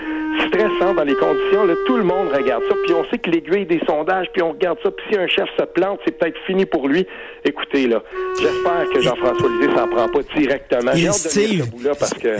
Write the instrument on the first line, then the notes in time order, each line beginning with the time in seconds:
clarinet
0.00 D#4
0.52 F4
1.07 G4
2.06 G#4
2.56 G4
3.06 A#4
8.11 F#4
9.16 F4